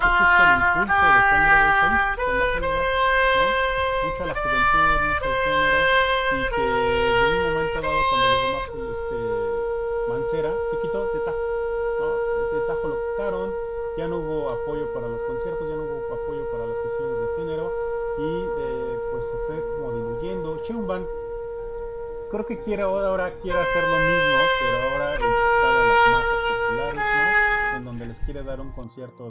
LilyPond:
\new Staff \with { instrumentName = "oboe" } { \time 4/4 \tempo 4 = 69 f'4 g'4. b'8 c''4~ | c''4 d''4 c''4. ais'8~ | ais'4 c''4 ais'2~ | ais'1~ |
ais'1~ | ais'1~ | ais'2. c''4~ | c''4 ais'2 gis'4 | }